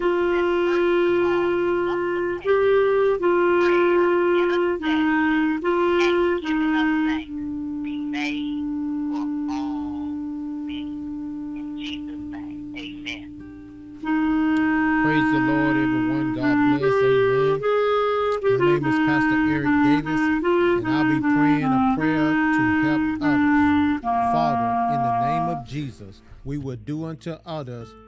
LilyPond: \new Staff \with { instrumentName = "clarinet" } { \time 4/4 \tempo 4 = 75 f'2. g'4 | f'2 dis'4 f'4 | dis'4 d'2.~ | d'1~ |
d'4. dis'2~ dis'8~ | dis'8 d'8 g'4 gis'4 g'16 f'16 dis'8~ | dis'8 d'8 dis'8 f'8 dis'8 d'8 c'8 dis'8~ | dis'4 d'4 ais2 | }